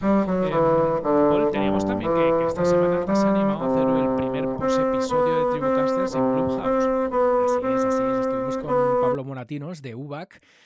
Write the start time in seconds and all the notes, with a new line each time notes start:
0.01 G3
0.26 F#3
0.50 E3
1.02 D3
1.51 G2
2.02 E3
2.55 F3
3.06 G3
3.57 C3
4.59 C4
5.08 B3
5.59 C4
6.10 C3
6.62 C4
7.10 B3
7.61 C4
8.66 B3